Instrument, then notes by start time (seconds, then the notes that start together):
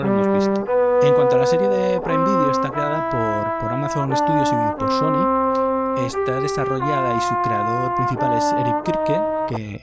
trombone
0.02 G3
0.65 B3
2.08 C4
2.72 E4
4.10 D4
4.77 C4
6.12 G4
6.79 F4
8.17 D4
8.83 D#4